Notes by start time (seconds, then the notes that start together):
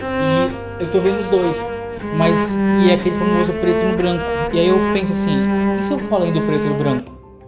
0.00 C4
0.50 A#3
2.01 G#3
2.48 G3
3.02 G#3
3.48 A3
4.01 A#3
4.50 G#3
4.97 G3
6.00 G#3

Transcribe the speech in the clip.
e eu tô vendo os dois. Mas e é aquele famoso preto no branco. E aí eu penso assim, e se eu for além do preto e do branco?